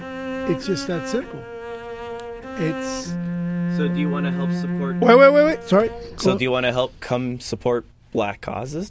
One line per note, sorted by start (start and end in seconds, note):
0.00 0.61 C4
0.62 0.90 C#4
0.90 1.20 C4
1.23 2.43 A#3
2.43 3.03 C4
3.04 5.47 F3
5.50 6.10 A#3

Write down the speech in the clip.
It's just that simple. It's So, do you want to help support? wait, wait, wait, wait. Sorry. So, Go- do you want to help come support black causes?